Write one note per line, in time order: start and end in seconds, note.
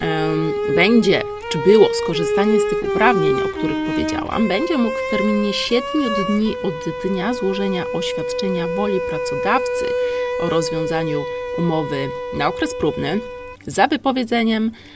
0.00 1.41 G#4
1.41 2.13 A#4
2.13 2.84 G#4
2.84 3.55 G4
3.55 4.27 D#4
4.31 5.69 C5
5.69 6.40 C#5
6.44 13.56 B4